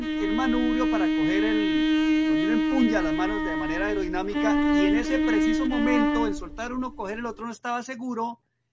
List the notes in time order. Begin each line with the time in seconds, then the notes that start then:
0.00 D#4
4.33 D4
5.03 D#4
5.69 D4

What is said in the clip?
el manubrio para coger el, donde uno empuña las manos de manera aerodinámica y en ese preciso momento, en soltar uno, coger el otro no estaba seguro